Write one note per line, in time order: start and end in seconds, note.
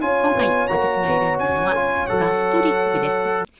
0.00 0.34 C#4
0.00 0.69 F4
0.00 3.45 C#5
0.00 0.67 G#5
0.35 0.69 B3
0.67 1.05 A#3
0.67 1.72 F#4
0.67 1.36 A#5
1.07 1.39 B3
1.39 2.08 C#4
1.39 2.06 G#5
1.74 2.08 F4
2.06 3.45 F#3
2.06 3.45 A4
2.06 3.44 F#5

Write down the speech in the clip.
今回私が選んだのはガストリックです。